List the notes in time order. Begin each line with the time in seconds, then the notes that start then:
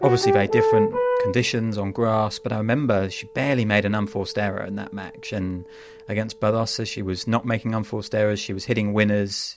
0.01 F#4
0.21 G4
0.49 A4
0.93 B4
1.37 A4